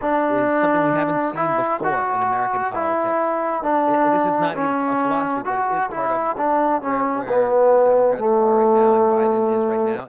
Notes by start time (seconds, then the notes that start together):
0.01 D4
1.35 E4
1.83 F#4
2.74 E4
3.62 D4
4.54 C#4
5.44 F#4
5.90 E4
6.37 D4
6.81 C#4
7.28 B3
8.17 A3